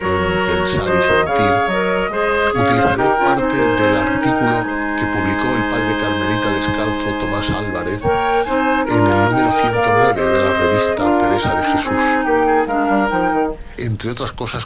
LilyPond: <<
  \new Staff \with { instrumentName = "flute" } { \time 4/4 \tempo 4 = 142 cis''2 dis''4 f''4 | dis''2 f''4 g''4 | gis''2 g''4 gis''4~ | gis''1~ |
gis''2. g''4 | gis''4 ais''8 f''8 g''4 f''4 | dis''2 f''4 g''4 | gis''4 g''4 f''4 g''4 | }
  \new Staff \with { instrumentName = "oboe" } { \time 4/4 ais'2 c''4 cis''4~ | cis''4 c''4 cis''8 c''8 ais'4 | c''2 ais'4 c''4~ | c''1~ |
c''2. cis''4 | c''4 ais'4. dis''8 d''4 | c''2 ais'2 | gis'4 g'8 gis'8 ais'2 | }
  \new Staff \with { instrumentName = "clarinet" } { \time 4/4 fis'2. gis'4 | ais'4 gis'2 g'8 f'8 | dis'1~ | dis'1~ |
dis'2. ais'4 | dis'4 f'4 dis'8 ais'4 gis'8 | g'4 gis'4 f'4 dis'8 d'8 | dis'2 d'4 dis'4 | }
  \new Staff \with { instrumentName = "bassoon" } { \time 4/4 fis2 f8 dis8 cis4 | fis4 gis4 cis'4 dis'8 cis'8 | c'8 ais8 c'8 cis'8 dis'4 gis4~ | gis1~ |
gis2. ais4 | c'4 d'4 dis'4 ais4 | c'2 d'4 dis'4 | c'4 ais4 gis8 g8 f8 dis8 | }
>>